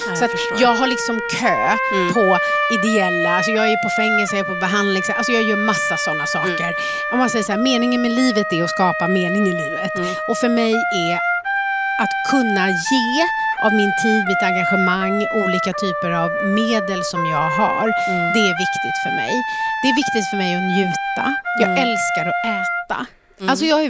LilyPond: \new Staff \with { instrumentName = "trumpet" } { \time 4/4 \tempo 4 = 84 ais'2 c''4 d''4 | dis''4 f''4 d''2~ | d''2~ d''8 dis''4.~ | dis''2. f''4 |
g''2 a''4 g''4 | f''4 e''4 d''2 | c''4 f''4 g''4 a''4 | g''2 f''2 | }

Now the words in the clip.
jag så att förstår. jag har liksom kö på ideella, alltså jag är på fängelse, jag är på behandling, så- alltså jag gör massa sådana saker. Om man säger så här, meningen med livet är att skapa mening i livet. Och för mig är att kunna ge av min tid, mitt engagemang, olika typer av medel som jag har. Det är viktigt för mig. Det är viktigt för mig att njuta. Jag älskar att äta. Alltså jag är